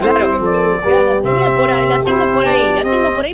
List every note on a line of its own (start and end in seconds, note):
0.00 0.18 A3
0.00 0.81 C4
0.00 0.39 E4
0.00 0.41 C5
0.18 0.39 G3
0.39 0.79 F3
0.39 0.80 A4
0.45 1.24 D5
0.83 1.23 G3
0.83 1.23 B3
0.83 3.23 G4
1.23 2.04 C3
1.23 2.04 C4
1.23 2.05 E5
2.05 2.43 C4
2.05 2.43 E4
2.05 2.45 C5
2.43 2.83 B3
2.43 2.84 D4
2.43 2.83 D5
2.83 3.23 C4
2.83 3.23 D#5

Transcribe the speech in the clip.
Claro que sí, la tenía por ahí, la tengo por ahí, la tengo por ahí,